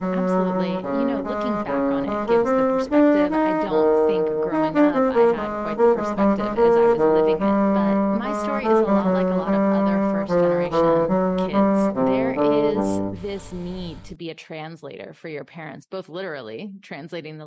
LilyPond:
\new Staff \with { instrumentName = "bassoon" } { \time 4/4 \tempo 4 = 146 fis2 cis4 gis4 | cis4 gis8 ais8 c'4 d'4 | dis'4 dis2 dis'8 d'8 | c'8 ais8 gis4 ais8 gis8 g8 gis8 |
ais4 dis4 g2 | gis4 a8 g8 fis4 g4~ | g4 f4 e4 fis4 | g4 c4 d4 g,4 | }